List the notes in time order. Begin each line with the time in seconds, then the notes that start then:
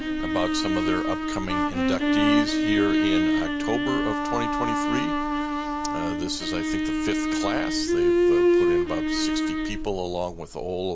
0.00 D#4
1.48 D4
1.73 C4
2.00 D4
2.46 D#4
3.44 D4
6.40 D#4
7.87 F4
8.86 D#4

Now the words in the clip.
about some of their upcoming inductees here in October of 2023. Uh, this is, I think, the fifth class. They've uh, put in about 60 people along with all